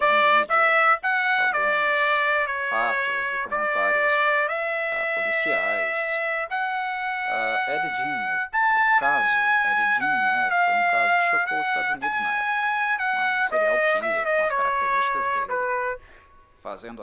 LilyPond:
\new Staff \with { instrumentName = "trumpet" } { \time 4/4 \tempo 4 = 120 d''4 e''4 fis''4 d''4~ | d''4 cis''2 d''4~ | d''4 e''2.~ | e''4 fis''2.~ |
fis''4 a''4 gis''2 | fis''4 f''2 fis''4 | gis''2 fis''4 dis''4 | e''8 dis''8 cis''2 b'4 | }